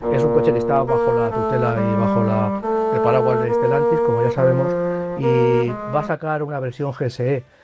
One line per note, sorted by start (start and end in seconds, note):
0.01 0.86 A#2
0.86 1.30 A#3
1.30 1.73 A3
1.74 2.61 G3
2.61 3.47 A3
3.47 4.34 A#3
4.35 5.21 F3
5.21 5.64 A#3
5.66 6.09 G#3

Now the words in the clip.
Es un coche que está bajo la tutela y bajo la, el paraguas de Stellantis, como ya sabemos, y va a sacar una versión GSE.